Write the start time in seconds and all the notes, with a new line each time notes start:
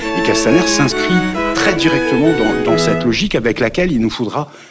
0.00 A3 E4 C#5 A5
0.47 G#5
0.67 G#3
0.89 A3 D#4 F#4 F#5
1.13 F#3
1.33 G#3 E4 B4 E5
1.54 A3 C#5 F#5
1.78 B3 B4 G#5
2.02 A4
2.22 B2 D#4 F#5
2.46 G#4
2.65 E3 B3 E5